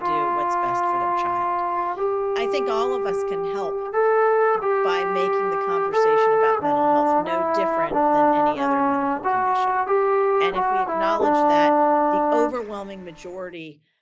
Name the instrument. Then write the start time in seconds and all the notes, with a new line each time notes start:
trombone
0.00 F4
1.97 G4
3.93 A4
4.61 G4
5.92 A4
6.61 D4
7.24 E4
7.93 D4
8.55 C#4
9.24 F#4
9.86 G4
10.54 F#4
10.87 E4
11.21 D4